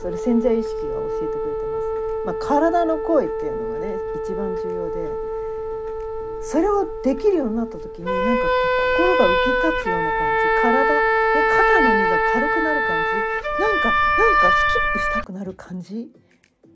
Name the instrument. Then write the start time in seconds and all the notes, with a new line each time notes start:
oboe
0.00 A4
8.05 B4
9.84 A4
13.43 D5